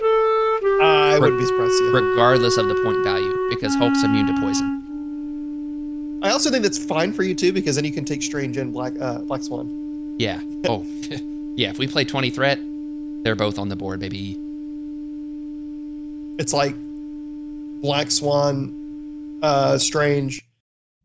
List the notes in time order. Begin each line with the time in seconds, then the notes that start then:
0.00 A4
0.61 G4
1.21 F#4
3.61 C#4
4.81 D4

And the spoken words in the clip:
I Re- wouldn't be surprised to see. regardless of the point value, because Hulk's immune to poison. I also think that's fine for you too, because then you can take Strange and Black uh, Black Swan. Yeah. Oh, yeah. If we play 20 threat, they're both on the board, baby. It's like Black Swan, uh, Strange.